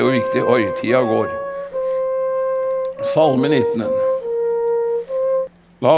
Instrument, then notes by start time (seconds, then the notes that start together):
horn
0.02 C5
0.86 C#5
1.72 C5
2.95 C#5
3.18 C5
3.37 A#4
3.81 C5
4.21 A#4
5.07 C5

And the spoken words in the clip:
jo viktig. Oi, tida går. Salme 19. La